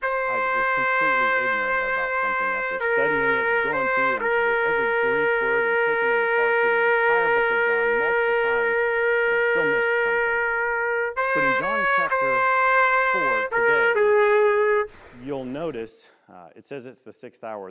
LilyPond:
\new Staff \with { instrumentName = "trumpet" } { \time 4/4 \tempo 4 = 129 c''1~ | c''2 ais'2 | c''4 ais'2.~ | ais'1~ |
ais'1~ | ais'1 | c''4 cis''4 c''2~ | c''4 ais'4 gis'2 | }